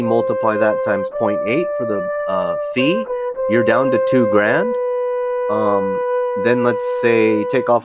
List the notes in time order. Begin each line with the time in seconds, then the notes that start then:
0.00 C5
1.12 D5
2.77 C5
3.06 B4
3.34 C5
4.44 B4